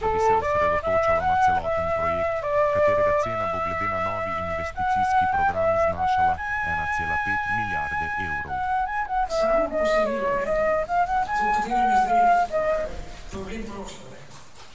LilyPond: \new Staff \with { instrumentName = "flute" } { \time 4/4 \tempo 4 = 149 a'4 d''4 e''4 fis''4 | e''2 d''2 | e''2.~ e''8. fis''16~ | fis''4~ fis''16 g''8 e''4 fis''4 gis''16~ |
gis''1~ | gis''4 fis''4 gis''8 fis''8 e''4 | dis''4 cis''4 dis''4 f''8 fis''8 | gis''4 fis''4 f''4 dis''4 | }